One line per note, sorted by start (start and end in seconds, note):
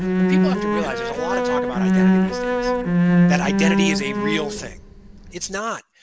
0.00 0.54 F#3
0.54 0.82 G#3
0.87 1.15 A#3
1.15 1.72 B3
1.74 2.28 F#3
2.28 2.84 B3
2.84 3.41 F3
3.43 3.98 G3
3.98 4.56 G#3